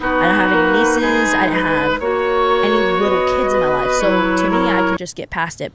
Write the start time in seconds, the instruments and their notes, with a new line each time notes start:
0.00 bassoon B3, clarinet D#4, oboe F#4, flute B4
0.51 bassoon A#3
1.01 bassoon G#3, oboe G#4
1.52 oboe B4
2.00 bassoon A#3, clarinet F#4, flute C#5, oboe C#5
3.00 bassoon B3, flute D#5
3.52 oboe B4
4.00 bassoon F#3, clarinet E4, flute C#5
4.51 oboe A#4